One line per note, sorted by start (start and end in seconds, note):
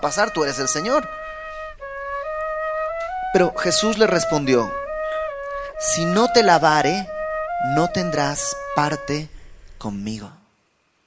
0.00 1.75 D#5
1.80 2.23 C#5
2.23 2.87 D#5
2.87 3.08 E5
3.08 3.52 F#5
3.52 3.96 D#5
3.98 4.41 E5
4.43 4.85 C#5
4.85 5.28 D#5
5.28 5.72 C#5
5.74 6.17 D#5
6.17 6.59 F5
6.59 7.03 F#5
7.05 7.47 D#5
7.47 7.89 F5
7.89 8.33 D#5
8.36 9.23 C#5